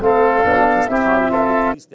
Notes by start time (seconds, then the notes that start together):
0.00 A3 C4 A4 F5
0.43 B3 D4
0.86 C4 E4 G4 E5
1.31 F4 A4